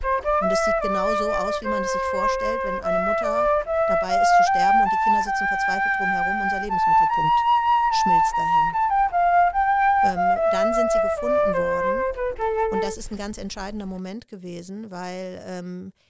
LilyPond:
\new Staff \with { instrumentName = "flute" } { \time 4/4 \tempo 4 = 148 c''8 d''8 e''4 d''2 | c''2. e''4 | d''4 e''4 f''4 g''4 | a''4 g''2.~ |
g''8 a''4 ais''2 a''8~ | a''8 ais''4 a''8 g''8 f''4 g''8~ | g''4 f''8 e''2 d''8~ | d''8 c''4. b'8 a'4. | }